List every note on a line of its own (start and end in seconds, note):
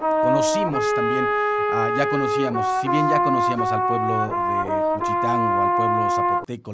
0.00 0.71 D#4
0.72 2.51 G#4
2.53 2.86 F#4
2.86 3.57 F4
3.57 4.29 F#4
4.30 4.66 F4
4.67 5.00 D#4
5.00 6.43 F4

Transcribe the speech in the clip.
conocimos también, ah, ya conocíamos, si bien ya conocíamos al pueblo de Juchitán o al pueblo zapoteco,